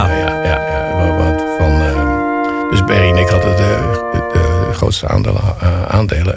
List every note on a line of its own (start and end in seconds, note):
0.00 0.97 D#3
0.00 1.92 D#4
0.00 2.86 A#4
0.00 1.93 G5
0.99 1.93 D#4
1.92 2.88 D4
1.92 4.78 F4
1.92 2.89 F5
2.88 3.84 A3
2.88 3.83 C5
2.88 3.81 D#5
3.81 4.80 A#3
3.81 4.80 A#4
3.81 4.76 D5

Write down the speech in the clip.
Ja, ja, ja, Van, eh, dus Barry en ik hadden de, de grootste aandelen, eh, aandelen.